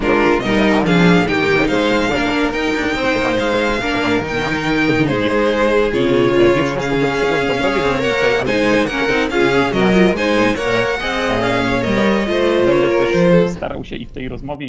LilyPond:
<<
  \new Staff \with { instrumentName = "violin" } { \time 4/4 \tempo 4 = 142 ais'4 dis''4 f''4 g''4 | f''2 g''2 | f''2 g''2 | c''2 cis''2 |
f''2. fis''4 | gis''4 fis''4 f''4 dis''4 | gis''4 fis''2 f''4 | dis''2 cis''4 c''4 | }
  \new Staff \with { instrumentName = "violin" } { \time 4/4 f'4 ais'4 gis'4 g'4 | c''4 ais'2 c''4~ | c''4 ais'2. | gis'2. f'4 |
gis'2 cis''2 | c''4 ais'4 gis'4 ais'4 | c''4 cis''4 dis''4. cis''8~ | cis''4 c''4. ais'4 a'8 | }
  \new Staff \with { instrumentName = "viola" } { \time 4/4 d'4 dis'4 d'4 dis'4~ | dis'4 d'4 dis'2~ | dis'4 d'4 dis'2~ | dis'2 f'2 |
cis'2 gis'4 ais'4 | dis'4 cis'8 dis'8 f'8 gis'8 fis'8 f'8 | dis'4 ais'4 gis'2 | ais'4 f'2. | }
  \new Staff \with { instrumentName = "cello" } { \time 4/4 gis4 g4 f4 dis4 | gis4 ais4 dis'8 d'8 c'8 ais8 | gis4 ais4 dis2 | gis2 cis2~ |
cis4 cis'4. c'8 ais4 | gis4 ais8 c'8 cis'4 fis4 | gis4 ais4 c'4 cis'4 | g4 a4 ais4 f4 | }
>>